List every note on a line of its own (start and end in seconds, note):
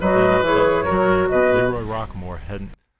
0.00 0.41 F#3
0.00 0.44 F#4
0.00 0.84 B4
0.00 0.44 D#5
0.41 0.84 E3
0.41 0.86 G#4
0.41 1.28 C#5
0.84 1.30 F#3
0.84 1.73 F#4
0.84 1.27 A#4
1.28 1.73 B2
1.28 1.74 B4
1.28 1.71 D#5